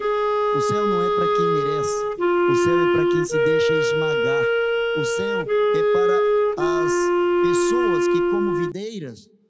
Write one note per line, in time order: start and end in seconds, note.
0.00 2.17 G#4
2.18 3.27 F4
3.28 5.45 A#4
5.45 6.55 G#4
6.57 8.72 F4